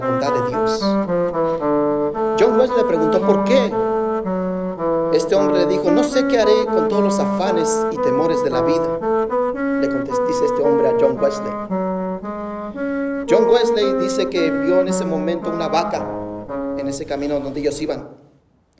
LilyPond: \new Staff \with { instrumentName = "bassoon" } { \time 4/4 \tempo 4 = 113 c'8 b8 a8 g8 f8 e8 d4 | a4 b8 a8 g4 a4 | fis4 e4 d4 d'8 cis'8 | b8 a8 g4 a4 b4 |
e4 a8 b8 cis'4 b4 | ais4 gis4 fis4 gis4 | cis'4 ais4 c'4 cis'4 | fis4 gis4 gis,4 cis4 | }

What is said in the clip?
bondad de Dios. John Wesley le preguntó, ¿por qué? Este hombre le dijo, no sé qué haré con todos los afanes y temores de la vida. Le contestó, dice este hombre a John Wesley. John Wesley dice que vio en ese momento una vaca en ese camino donde ellos iban.